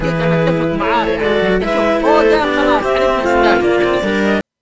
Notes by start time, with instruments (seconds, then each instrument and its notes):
0.00 cello E3 E4, viola G#4, clarinet B4
0.80 cello A3, viola A4, clarinet C#5
1.20 cello G#3 F#4, clarinet D5
1.41 cello F#3
1.61 cello G#3 E4, viola B4, clarinet E5
2.00 cello A3, viola A4, clarinet C5
2.39 cello B3 D4, viola G4, clarinet D5
2.81 cello C4, clarinet E5
3.21 cello A3, viola F4, clarinet F5
3.60 cello A#3, clarinet D5
3.83 cello C4
4.02 cello G3 D4, viola A#4
4.24 clarinet D#5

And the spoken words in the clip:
جد أنا أتفق معاه يعني. أنت شوف أودا خلاص عرفنا style ه في القصص.